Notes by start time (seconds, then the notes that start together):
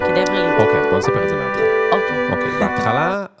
0.00 B3 D4 F#4 B4
0.54 A3
1.02 G3 G4 B4 D5
1.57 A3
2.08 B3
2.63 F#4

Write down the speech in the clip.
כדברלית. אוקיי, אז בואו נספר את זה מההתחלה. אוקיי. אוקיי, בהתחלה,